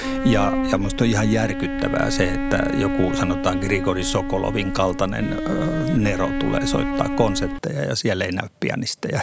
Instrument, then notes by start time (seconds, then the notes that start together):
viola
0.00 C4
0.80 C#4
5.19 D#4
6.00 C#4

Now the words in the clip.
Ja, ja minusta on ihan järkyttävää se, että joku sanotaan Grigori Sokolovin kaltainen ö, Nero tulee soittaa konsertteja ja siellä ei näy pianisteja.